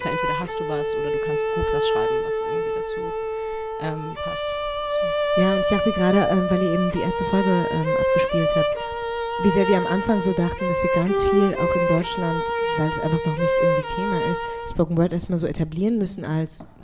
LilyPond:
\new Staff \with { instrumentName = "violin" } { \time 4/4 \tempo 4 = 130 b'4 a'2.~ | a'1~ | a'4 d''2.~ | d''2. ais'4~ |
ais'4 c''4 d''4 ais'4~ | ais'2. c''4 | g'4 c''4 ais'2~ | ais'4 c''4 ais'2 | }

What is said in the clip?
Fall, entweder hast du was oder du kannst gut was schreiben, was irgendwie dazu ähm, passt. Ja, und ich dachte gerade, ähm, weil ihr eben die erste Folge ähm, abgespielt habt, wie sehr wir am Anfang so dachten, dass wir ganz viel auch in Deutschland, weil es einfach noch nicht irgendwie Thema ist, Spoken Word erstmal so etablieren müssen als,